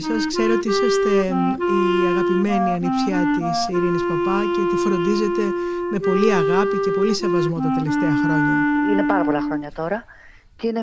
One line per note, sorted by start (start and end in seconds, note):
0.00 0.31 D#4
0.32 0.63 F4
0.64 1.26 G4
1.26 1.57 C4
1.57 2.46 F4
2.46 2.76 A#3
2.81 3.09 C4
3.09 3.40 D4
3.40 3.70 A#3
3.71 6.00 F4
6.00 7.19 G4
7.19 7.50 F4
7.55 7.84 C4
7.84 9.67 D4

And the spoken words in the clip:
σας. Ξέρω ότι είσαστε η αγαπημένη ανιψιά της Ειρήνης Παπά και τη φροντίζετε με πολύ αγάπη και πολύ σεβασμό τα τελευταία χρόνια. Είναι πάρα πολλά χρόνια τώρα και είναι